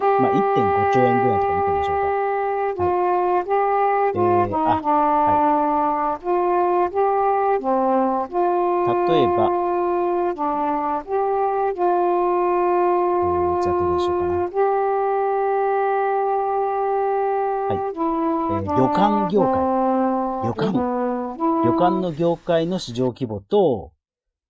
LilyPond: \new Staff \with { instrumentName = "saxophone" } { \time 4/4 \tempo 4 = 87 g'1 | f'4 g'4 f'8 dis'8 d'4~ | d'4 f'4 g'4 c'4 | f'2. d'4 |
g'4 f'2.~ | f'4 g'2.~ | g'2 e'4 d'4 | c'4.~ c'16 a16 b4 e'4 | }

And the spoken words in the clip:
まあ、1.5兆円ぐらいとか見てみましょうか。はい。えー、あ、はい。例えば、えー、じゃあどれにしようかな。はい。えー、旅館業界。旅館。旅館の業界の市場規模と、